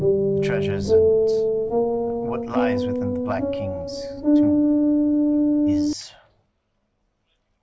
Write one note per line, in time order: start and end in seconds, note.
0.00 0.85 G3
0.87 1.70 A3
1.70 2.54 A#3
2.54 3.38 B3
3.38 4.23 C#4
4.23 5.92 D4